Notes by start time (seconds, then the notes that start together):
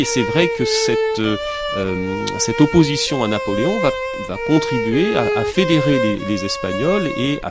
0.00 A#4
0.58 A4
1.23 D5
1.86 A#4
3.06 C5
4.34 A#4
4.91 G#4
5.54 C5
6.18 C#5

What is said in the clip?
Et c'est vrai que cette, opposition à Napoléon va, contribuer à, fédérer les, Espagnols et à